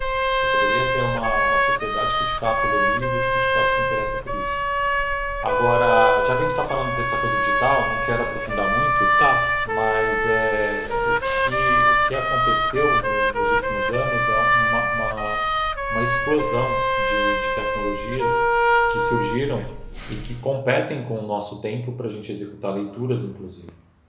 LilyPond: \new Staff \with { instrumentName = "oboe" } { \time 4/4 \tempo 4 = 99 c''2 cis''4 dis''4 | cis''4 c''2 cis''4~ | cis''4 b'2 cis''4~ | cis''2 d''2 |
a'2 ais'8 c''8 d''4 | dis''4 d''8 c''8 ais'8 c''8 d''4~ | d''4 dis''4 cis''4 c''4~ | c''2 ais'2 | }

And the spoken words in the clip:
Você poderia ter uma, uma sociedade que de fato lê livros, que de fato se interessa por isso. Agora, já que a gente está falando dessa coisa digital, não quero aprofundar muito, tá. mas é, o, que, o que aconteceu nos últimos anos é uma, uma, uma explosão de, de tecnologias que surgiram e que competem com o nosso tempo para a gente executar leituras, inclusive.